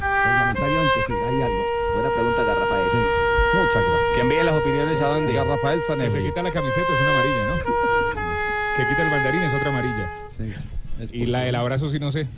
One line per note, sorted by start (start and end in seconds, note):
0.00 0.54 G4
0.54 1.09 C5
1.09 6.54 A#4
6.55 7.64 C5
7.64 8.15 A#4
8.15 10.33 G#4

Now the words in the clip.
Reglamentariamente sí, hay algo. Buena pregunta, Garrafael. Sí. Muchas gracias. Que envíen las opiniones a dónde. A Rafael Que se quita la camiseta es una amarilla, ¿no? que quita el banderín es otra amarilla. Sí. Y la del abrazo sí no sé.